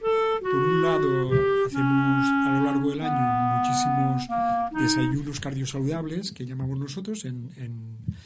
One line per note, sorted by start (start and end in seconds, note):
0.00 0.41 A4
0.41 1.26 F#4
1.27 1.69 G4
1.70 2.99 C#4
2.99 4.26 B3
4.26 4.69 A#3
4.71 5.14 D#4